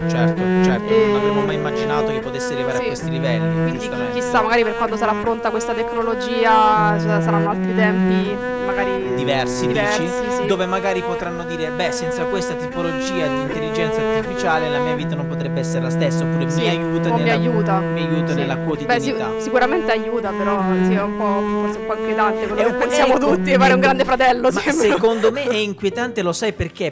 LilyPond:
\new Staff \with { instrumentName = "cello" } { \time 4/4 \tempo 4 = 80 e8 fis8 gis4 a4 b4 | e4 b4 ais8 gis8 ais4 | b4 e4 fis4 b4 | b,4 b4 ais4 b4~ |
b4 c'4 a4 b4 | e1~ | e4 a2 gis8 fis8 | gis4 a4 b4 fis4 | }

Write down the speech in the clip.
certo, certo, E- non avremmo mai immaginato che potesse arrivare Sì. a questi livelli. Quindi chi- chissà, magari per quando sarà pronta questa tecnologia sa- saranno altri tempi, magari diversi, diversi dici, sì. dove magari potranno dire, beh, senza questa tipologia di intelligenza artificiale la mia vita non potrebbe essere la stessa, oppure mi aiuta, o mi nella, aiuta. mi aiuta nella Beh, quotidianità. sì- sicuramente aiuta, però sì, è un po', forse un po' inquietante quello È che un pensiamo ecco, tutti, pare un ecco. grande fratello. Secondo me è inquietante, lo sai perché?